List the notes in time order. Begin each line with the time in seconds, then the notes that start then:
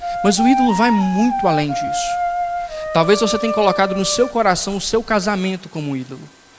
0.00 F5
0.36 G5
0.67 A#5
1.00 G#5
1.30 G5
1.67 F5
2.68 D#5
3.01 D5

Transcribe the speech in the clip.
Mas o ídolo vai muito além disso. Talvez você tenha colocado no seu coração o seu casamento como ídolo.